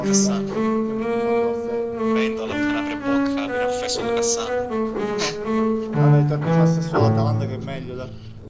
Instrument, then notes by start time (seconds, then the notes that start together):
double bass
0.00 G3
0.54 A3
1.00 A#3
1.97 A3
2.51 D4
3.00 C#4
3.47 B3
4.01 A#3
4.46 B3
4.69 A3
4.98 G#3
5.45 A3
5.94 D3
6.45 E3
6.97 A2